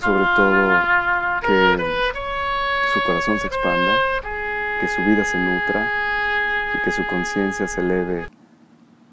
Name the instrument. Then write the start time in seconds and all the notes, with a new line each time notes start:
oboe
0.01 F4
1.41 A#4
1.78 B4
2.14 C#5
3.51 C5
4.23 G#4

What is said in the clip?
sobre todo que su corazón se expanda, que su vida se nutra y que su conciencia se eleve